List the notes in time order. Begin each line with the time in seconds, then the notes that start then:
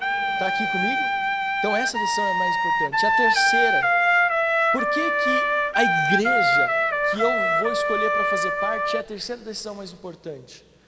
0.00 G5
1.94 A#5
2.92 A5
3.35 G5
3.82 F5
4.29 E5
4.78 D5
5.73 G5
6.24 F5
6.67 E5
6.91 D5
7.18 E5
7.64 D5